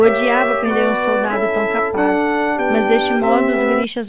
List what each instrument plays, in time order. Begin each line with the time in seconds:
0.00 tuba A#3, trombone G4, horn C#5, trumpet E5
0.64 tuba B3, trombone F#4, horn B4, trumpet D5
1.28 tuba C#4, trombone E4, horn A4, trumpet E5
1.95 trombone D4, tuba D4, trumpet F#5
2.55 tuba B3, horn G4, trumpet G5
3.20 trombone C4, tuba C4, trumpet E5
3.53 trombone B3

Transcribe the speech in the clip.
odiava perder um soldado tão capaz, mas deste modo os grixas